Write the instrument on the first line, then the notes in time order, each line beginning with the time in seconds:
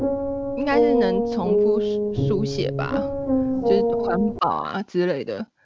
tuba
0.00 C#4
0.72 A#3
1.43 G#3
2.17 C#3
2.91 C#4
3.26 C4
3.62 A#3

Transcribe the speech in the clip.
应该是能重复书写吧，oh. 就是环保啊之类的。